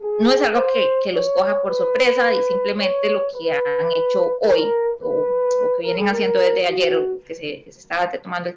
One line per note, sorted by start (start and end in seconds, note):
0.00 0.53 G#4
0.53 1.09 C5
1.12 1.67 C#5
1.67 2.77 B4
2.77 3.32 C#5
3.33 4.42 B4
4.42 4.97 A#4
5.01 5.84 B4
5.84 5.97 A#4
5.97 6.10 G#4
6.10 6.65 A#4
6.65 7.21 F#4